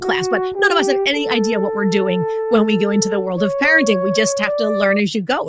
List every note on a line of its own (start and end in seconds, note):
0.01 0.54 F#4
0.54 1.10 G4
1.12 3.34 A4
3.34 4.44 C#5
4.44 5.00 D5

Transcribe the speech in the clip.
class, but none of us have any idea what we're doing when we go into the world of parenting. We just have to learn as you go.